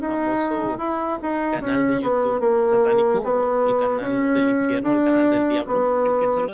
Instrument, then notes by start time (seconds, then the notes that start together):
bassoon
0.00 D#4
0.78 E4
1.22 D#4
1.61 C#4
2.02 B3
2.40 A#3
3.24 B3
4.00 C#4
4.83 D4
5.67 B3